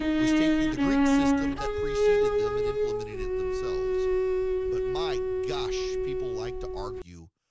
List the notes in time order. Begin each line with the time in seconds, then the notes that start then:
0.00 D#4
0.76 C#4
1.57 G#4
3.12 F#4